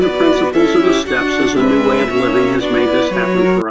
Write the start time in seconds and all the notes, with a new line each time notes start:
0.00 B3 F#4 B4 D5
0.52 C#4 E4 A4 E5
0.80 G4
1.05 D4 F#4 F#5
1.55 G#3 B4 E5
2.09 A#3 C#4 C#5
2.59 B3 D4 F#4 D5
2.85 E4 B4
3.10 F#3 F#4 C#5
3.38 A#4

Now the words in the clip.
the principles of the steps as a new way of living has made this happen for